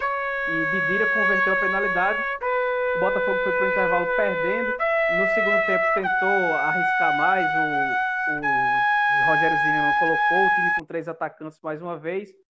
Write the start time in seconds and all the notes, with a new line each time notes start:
0.00 C#5
2.41 B4
4.79 E5
6.03 F#5
8.42 G#5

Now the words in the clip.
E Didira converteu a penalidade. O Botafogo foi para o intervalo perdendo no segundo tempo tentou arriscar mais, o, o Rogério Zimmermann colocou o time com três atacantes mais uma vez,